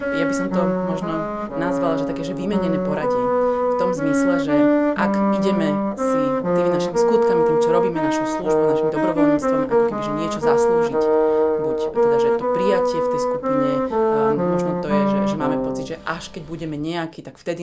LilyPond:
\new Staff \with { instrumentName = "bassoon" } { \time 4/4 \tempo 4 = 121 cis'4 fis4 gis4 cis4~ | cis4 fis4 b2 | cis'4 d'4 g2 | c'4 f4 ais2 |
dis'4 dis4 dis'8 d'8 c'8 ais8 | gis4 ais4 dis2 | ais4 b2 c'4 | a4 f4 g4 c4 | }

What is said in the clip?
Ja by som to možno nazvala, že také, že vymenené poradie. V tom zmysle, že ak ideme si tými našimi skutkami, tým, čo robíme, našou službou, našim dobrovoľníctvom, ako keby, že niečo zaslúžiť, buď teda, že to prijatie v tej skupine, um, možno to je, že, že máme pocit, že až keď budeme nejaký, tak vtedy